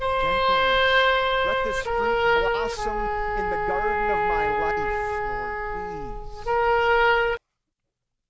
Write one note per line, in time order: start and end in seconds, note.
0.00 1.85 C5
1.85 2.77 A#4
2.77 6.45 G#4
6.45 7.37 A#4